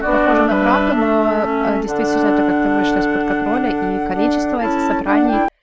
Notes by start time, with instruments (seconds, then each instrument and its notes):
0.00 bassoon B3, clarinet D4, oboe F#4, flute D5
0.27 bassoon A3
0.47 bassoon G3, oboe B4, flute E5
0.95 bassoon A3, oboe A4
1.40 clarinet C#4
1.85 bassoon D3, clarinet D4, flute F#5
4.14 bassoon D4
4.57 bassoon C#4, clarinet E4, flute A5
5.03 bassoon D4, clarinet D4, flute F#5
5.28 clarinet E4, flute G5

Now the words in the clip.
Похоже на правду, но э, действительно это как-то вышло из-под контроля, и количество этих собраний